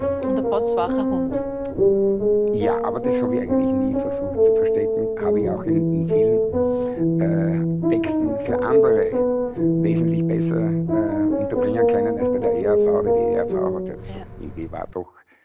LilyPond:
\new Staff \with { instrumentName = "tuba" } { \time 4/4 \tempo 4 = 138 cis'8 c'8 ais4 c'4 cis'4 | g4 gis4 ais4 b4 | c'4 cis'4 a2 | gis8 fis8 e4 a4 b4 |
e2 e'8 dis'8 cis'8 b8 | a4 b4 e2~ | e4 e'8 dis'8 cis'8 b8 ais4 | b8 ais8 gis4 ais4 fis4 | }